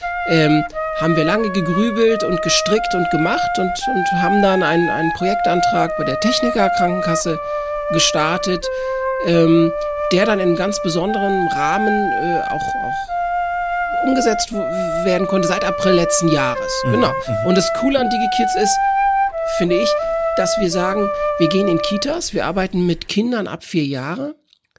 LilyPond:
\new Staff \with { instrumentName = "flute" } { \time 4/4 \tempo 4 = 87 f''4 dis''4 cis''4 dis''4 | f''4. g''4 gis''4 f''8~ | f''8 dis''4 f''8 dis''8 d''4.~ | d''8 c''4 d''2~ d''8 |
g''2. f''4~ | f''4 e''4 d''2 | c''4 e''4 fis''4 g''4 | e''8 d''8 e''4 d''2 | }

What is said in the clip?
ähm, haben wir lange gegrübelt und gestrickt und gemacht und, und haben dann einen, einen Projektantrag bei der Techniker Krankenkasse gestartet, ähm, der dann in ganz besonderem Rahmen äh, auch, auch umgesetzt werden konnte seit April letzten Jahres. Mhm. Genau. Mhm. Und das Coole an DigiKids ist, finde ich, dass wir sagen, wir gehen in Kitas, wir arbeiten mit Kindern ab vier Jahre,